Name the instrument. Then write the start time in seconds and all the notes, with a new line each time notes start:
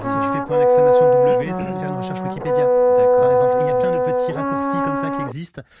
trombone
0.00 C#4
0.47 B3
1.43 F#3
2.41 B3
4.34 C#4